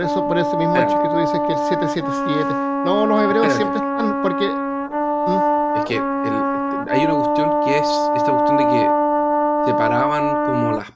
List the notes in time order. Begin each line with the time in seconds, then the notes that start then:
0.00 D4
1.97 C#4
4.90 D4
5.89 C#4
6.87 D4